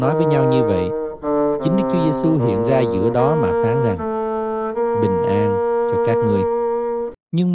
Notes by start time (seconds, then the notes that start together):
0.00 D#3
1.21 D3
1.58 C3
2.37 A#2
3.16 A#3
3.97 A3
4.74 A#3